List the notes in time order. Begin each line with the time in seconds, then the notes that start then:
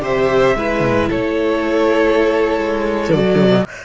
0.00 C3 G4 C5 E5
0.55 G#3 E4 B4
1.09 A3 A4 C#5
2.56 G#3
3.12 F#3 F#4 D5